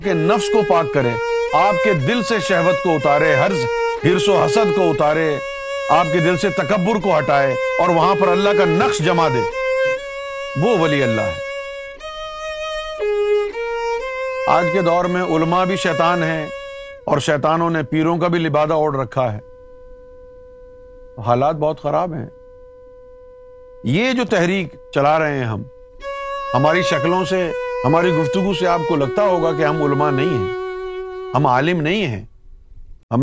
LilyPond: \new Staff \with { instrumentName = "violin" } { \time 4/4 \tempo 4 = 60 gis'4 ais'8 c''8 cis''4 c''8 ais'8 | gis'4 cis''2 c''4 | gis'4 ais'8 c''8 cis''2 | dis''4 gis'8 ais'8 c''4 cis''4~ |
cis''4 b'2.~ | b'1~ | b'2 cis''4. b'8~ | b'8 ais'8 fis'2. | }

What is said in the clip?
کے نفس کو پاک کرے، آپ کے دل سے شہوت کو اتارے ہرس ہرس و حسد کو اتارے۔ آپ کے دل سے تکبر کو ہٹائے اور وہاں پر اللہ کا نقش جما دے۔ وہ ولی اللہ ہے۔ آج کے دور میں علماء بھی شیطان ہیں اور شیطانوں نے پیروں کا بھی لبادہ اوڑھ رکھا ہے۔ حالات بہت خراب ہیں۔ یہ جو تحریک چلا رہے ہیں ہم، ہماری شکلوں سے، ہماری گفتگو سے آپ کو لگتا ہوگا کہ ہم علماء نہیں ہیں۔ ہم عالم نہیں ہیں۔ ہم